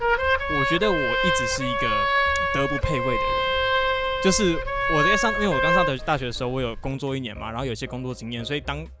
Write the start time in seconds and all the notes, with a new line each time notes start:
0.00 A#4
0.17 C5
0.39 C#5
0.80 C5
1.59 C#5
2.82 C5
4.65 C#5
5.50 C5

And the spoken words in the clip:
我觉得我一直是一个德不配位的人，就是我在上，因为我刚上的大学的时候，我有工作一年嘛，然后有些工作经验，所以当